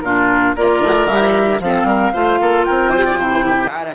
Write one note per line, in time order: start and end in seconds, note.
0.00 0.55 A#2
0.00 0.56 D4
0.00 0.55 F4
0.00 0.53 A#4
0.55 0.82 A#3
0.55 1.09 F4
0.55 1.60 A#4
0.55 1.07 D5
0.82 1.08 A3
1.07 1.59 G3
1.07 1.61 G4
1.07 1.59 E5
1.59 1.84 F3
1.59 2.13 C4
1.59 1.86 A4
1.59 2.64 F5
1.84 2.10 G3
1.84 2.12 A#4
2.12 2.40 A3
2.12 3.18 F4
2.12 2.39 C5
2.40 2.66 A#3
2.40 2.66 A4
2.64 3.17 C4
2.64 2.91 A#4
2.64 3.68 G5
2.91 3.04 C5
3.05 3.18 D5
3.17 3.68 C3
3.17 3.68 E4
3.17 3.45 C5
3.46 3.68 G4